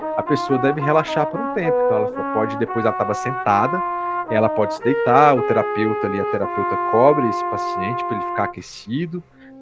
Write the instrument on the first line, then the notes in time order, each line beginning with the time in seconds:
trombone
0.00 D#4
0.26 F4
0.49 F#4
0.80 F4
1.06 D#4
1.32 C#4
1.61 B3
2.12 C#4
2.67 F#4
3.48 F4
4.26 D#4
4.80 A#4
5.35 G#4
6.42 F4